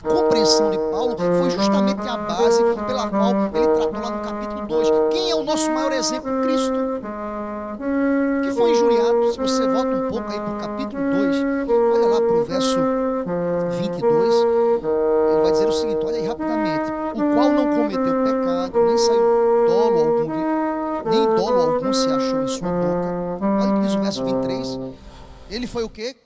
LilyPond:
\new Staff \with { instrumentName = "bassoon" } { \time 4/4 \tempo 4 = 77 dis4. f8 g8 gis8 ais8 gis8 | g8 dis8 gis4 dis4 dis'4 | c'4 gis4 cis'4 ais4 | c'4 gis4 cis'4 ais4 |
c'4 f4 ais4 dis4~ | dis4 dis'4 d'4 c'4 | ais2 dis'4 a8 b8 | c'4 f4 g4 c4 | }